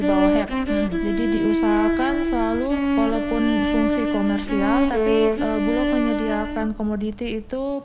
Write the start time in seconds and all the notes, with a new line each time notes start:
0.00 D4
0.49 C4
0.66 D4
0.91 E4
2.69 C#4
3.12 D4
4.48 C#4
4.93 A3
5.37 D4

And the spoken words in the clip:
bawah head. Jadi diusahakan selalu walaupun fungsi komersial tapi eh, bulog menyediakan komoditi itu